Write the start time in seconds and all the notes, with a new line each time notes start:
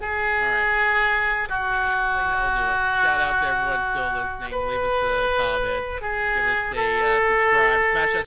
0.00 G#4
1.48 F#4
4.51 B4
6.01 G#4
6.75 A4